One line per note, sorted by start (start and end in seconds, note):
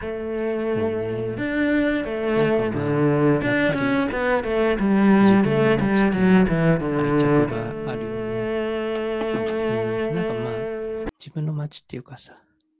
0.01 1.37 A3
1.37 2.04 D4
2.04 2.72 A3
2.74 3.41 D3
3.41 3.73 D4
3.73 4.07 C#4
4.12 4.43 B3
4.43 4.77 A3
4.79 5.44 G3
5.44 5.78 A3
5.80 6.12 G3
6.12 6.46 F#3
6.47 6.80 E3
6.80 7.48 D3
7.48 11.06 A3